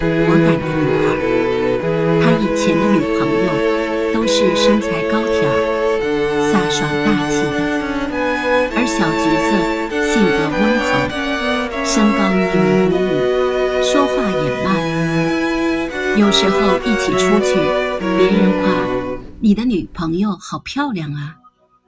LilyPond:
<<
  \new Staff \with { instrumentName = "violin" } { \time 4/4 \tempo 4 = 100 b'1~ | b'4 cis''2 b'4 | cis''2 fis''2~ | fis''4. gis''4 a''4.~ |
a''8 fis''4 g''4 fis''4 e''8~ | e''4. dis''2~ dis''8~ | dis''8 gis''2 fis''8 e''4 | fis''8 e''8 d''4 cis''8 b'4. | }
  \new Staff \with { instrumentName = "violin" } { \time 4/4 gis'4 fis'8 gis'8 a'4 gis'4 | b'4 a'2 b'4 | a'1~ | a'4. b'4 cis''4.~ |
cis''8 a'4 b'8 cis''8 d''4 cis''8~ | cis''8 ais'4 b'2~ b'8~ | b'2. ais'8 b'8 | cis''4 b'4 ais'4 fis'4 | }
  \new Staff \with { instrumentName = "viola" } { \time 4/4 e'4 fis'4 e'8 dis'8 e'4~ | e'1~ | e'2 d'2~ | d'2~ d'8 e'4.~ |
e'8 d'2 cis'8 b8 cis'8~ | cis'8 fis'2.~ fis'8~ | fis'8 e'2 fis'8 g'4 | fis'2 e'8 d'4. | }
  \new Staff \with { instrumentName = "cello" } { \time 4/4 e4 dis4 b,4 e4 | gis4 a2 gis4 | a2 d2~ | d8 d'8 cis'8 b4 a4.~ |
a8 d'8 cis'8 b4 ais4.~ | ais8 fis4 b2~ b8~ | b8 e4 e'4 d'8 cis'8 b8 | ais8 fis8 b4 fis4 b,4 | }
>>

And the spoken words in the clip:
果敢的女孩。他以前的女朋友都是身材高挑、飒爽大气的，而小橘子性格温和，身高一米五五，说话也慢。有时候一起出去。别人夸你的女朋友好漂亮啊，